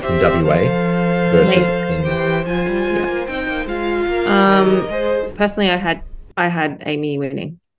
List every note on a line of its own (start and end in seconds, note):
0.00 0.44 C4
0.00 0.42 G4
0.00 4.05 C5
0.00 0.42 E5
0.42 2.05 F3
0.42 2.04 A4
0.42 2.04 F5
2.04 2.45 E3
2.04 2.44 G4
2.04 2.44 G5
2.45 2.65 F3
2.45 3.27 F4
2.45 3.26 G#5
2.68 2.87 G3
2.87 3.07 G#3
3.07 3.27 A#3
3.26 3.47 C4
3.26 3.67 D#4
3.26 3.66 G5
3.47 3.65 A#3
3.65 4.05 G#3
3.65 4.46 F4
3.65 4.48 F5
4.06 4.45 A#3
4.06 4.91 A#4
4.45 4.86 D#3
4.45 4.87 G4
4.45 5.29 D#5
4.88 5.29 G#3
4.88 5.30 G#4
4.88 5.31 C5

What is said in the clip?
from WA versus Amazing. Amy. Yeah. Um, personally, I had I had Amy winning